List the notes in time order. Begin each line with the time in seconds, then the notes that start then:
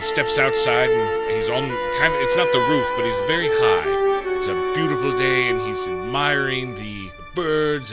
0.00 A4
1.68 B4
3.41 A4
3.83 G4
4.24 F#4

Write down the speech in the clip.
steps outside, and he's on kind of. It's not the roof, but he's very high. It's a beautiful day, and he's admiring the birds